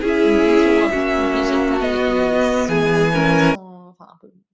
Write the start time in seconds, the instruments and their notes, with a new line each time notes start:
0.00 cello C#4, viola E4, violin G#4
0.07 violin E5
0.90 cello A#3, viola C#4, violin F#4
1.79 viola B3, cello B3, violin D#5
2.68 cello E3, violin G#4 G#5
3.12 viola C#4, violin A#4